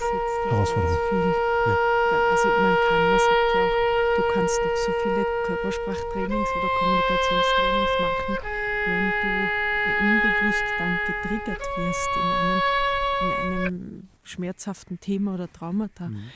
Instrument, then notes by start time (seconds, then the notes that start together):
oboe
0.00 A#4
6.29 C5
8.43 G#4
11.59 C#5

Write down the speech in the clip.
Herausforderung. Ja. Also man kann, man sagt ja auch, du kannst noch so viele Körpersprachtrainings oder Kommunikationstrainings machen, wenn du unbewusst dann getriggert wirst in einem, in einem schmerzhaften Thema oder Traumata, mhm.